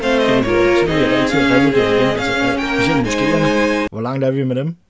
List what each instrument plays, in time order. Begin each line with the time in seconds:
0.00 cello A3, viola C4, violin C5 F5
0.19 violin D#5
0.42 cello A#3, viola F4, violin A#4 C#5
0.85 cello C4, viola D#4, violin G#4 D#5
1.28 viola C#4, cello C#4, violin F5
1.72 viola G#3, cello C4, violin D#5
2.17 cello C#4, viola C#4, violin F5
2.57 cello A#3, violin A#4 G5
3.03 cello G#3, viola D#4, violin C5 G#5